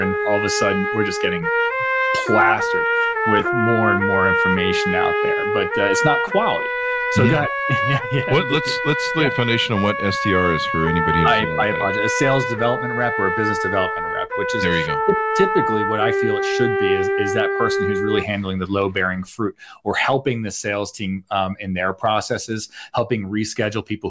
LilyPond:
\new Staff \with { instrumentName = "trumpet" } { \time 4/4 \tempo 4 = 105 gis'2~ gis'8 ais'8 c''4 | f'8 ais'4 a'8 f'4 ais'4 | gis'2 ais'4 b'4~ | b'4 cis''4 b'2~ |
b'4 cis''2 a'4 | b'2 a'2~ | a'4 b'4 a'2 | g'1 | }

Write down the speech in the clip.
and all of a sudden we're just getting plastered with more and more information out there, but uh, it's not quality. So, mm-hmm. yeah, yeah. What, let's let's lay yeah. a foundation on what SDR is for anybody. I, I apologize. A sales development rep or a business development rep, which is there you go. Typically, what I feel it should be is is that person who's really handling the low bearing fruit or helping the sales team um, in their processes, helping reschedule people